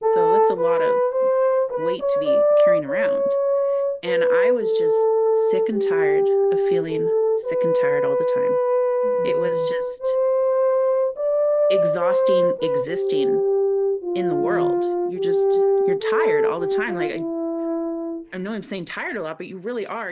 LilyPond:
\new Staff \with { instrumentName = "horn" } { \time 4/4 \tempo 4 = 105 a'4 b'4 c''4 b'8 cis''8 | d''4 cis''2 b'4 | a'2 g'2 | a'4 b'2.~ |
b'4. c''2 d''8~ | d''4 c''4 b'8 g'4.~ | g'8 f'2 g'4. | a'4 g'8 f'8 e'2 | }